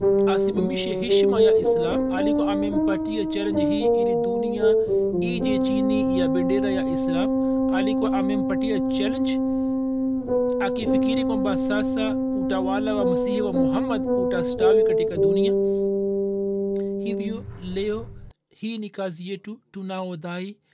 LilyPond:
\new Staff \with { instrumentName = "tuba" } { \time 4/4 \tempo 4 = 111 g4 fis4 g8 a8 ais8 c'8 | d'4 dis'4. d'8 ais4~ | ais8 a8 g8 f8 c'2~ | c'1~ |
c'2. b4 | c'1 | b4 c'4 b4 a4 | g1 | }